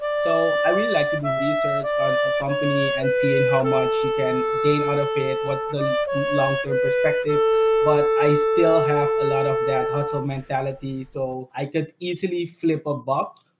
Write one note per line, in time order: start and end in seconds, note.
0.00 1.21 D5
1.22 1.82 E5
1.82 2.43 D5
2.46 3.01 C#5
3.01 3.62 B4
3.62 5.74 A4
5.77 6.06 D5
6.06 6.66 C#5
6.67 7.26 B4
7.26 10.29 A4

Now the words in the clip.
So I really like to do research on a company and seeing how much you can gain out of it, what's the long-term perspective. But I still have a lot of that hustle mentality. So I could easily flip a buck.